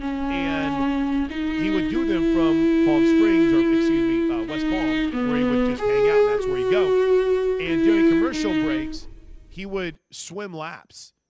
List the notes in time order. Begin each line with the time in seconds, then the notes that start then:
0.00 C#4
1.30 D#4
1.93 E4
4.47 D#4
5.12 B3
5.78 G#4
6.38 F#4
7.67 E4
8.31 D#4